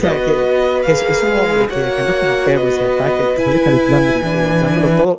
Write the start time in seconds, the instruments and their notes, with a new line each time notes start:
0.00 cello B3, viola F#4, violin B4 D#5
0.82 cello A#3, viola G#4, violin F5
1.26 cello G#3
1.69 cello A#3, viola F#4, violin C#5 F#5
2.51 cello B3, violin B4 D#5
3.36 cello E4, viola E4, violin G#5
4.22 cello E3, viola D4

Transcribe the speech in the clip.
O sea, que, que es, es, un hombre que, anda con perros y ataca y que suele Caleb Landry eh, dándolo todo.